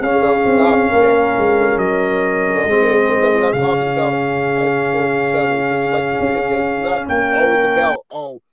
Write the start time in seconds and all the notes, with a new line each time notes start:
0.00 C#4 G#4 F5
0.45 C4
0.90 A#3 A#4
1.37 G#3
1.77 F#3 D#5
2.65 G#3 C4 G#4
3.52 C#3 C#4 F5
6.19 C#4
7.08 A#3 A#4 G5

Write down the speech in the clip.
You know, stop that Mhm. for real. You know what I'm saying? We're not we're not talking about us killing each other because, you, like you said, James, it's not always about oh